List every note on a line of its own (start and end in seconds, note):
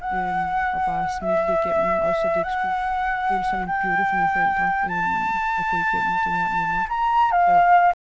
0.00 1.21 F#5
1.21 2.43 E5
2.43 3.66 F#5
3.66 4.88 G5
4.88 6.87 A5
6.88 7.31 A#5
7.31 7.92 F5